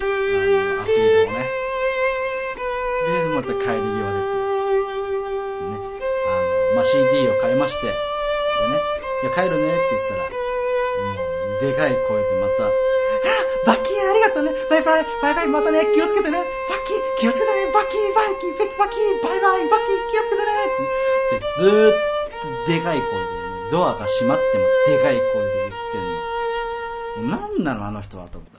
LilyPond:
\new Staff \with { instrumentName = "violin" } { \time 4/4 \tempo 4 = 70 g'4 a'8 c''4. b'4 | g'2. c''4~ | c''4 d''4. c''4. | b'4 c''2.~ |
c''4. ais'8 gis'4 c''4~ | c''2 ais'2 | c''4 d''4 ais'2 | c''2 ais'2 | }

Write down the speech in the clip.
あのアピールをね。でまた帰り際ですよ。ね。あの、まあ、CD を買いまして でね「いや帰るね」って言ったらもうでかい声でまたあバッキーありがとうね。バイバイ。バイバイ。またね。気をつけてね。バッキー。気をつけてね。バッキー。バッキー。バッキー。バイバイ。バッキー。気をつけてね。ってずーっとでかい声でね、ドアが閉まってもでかい声で言ってんの。もう何なのあの人はと思って。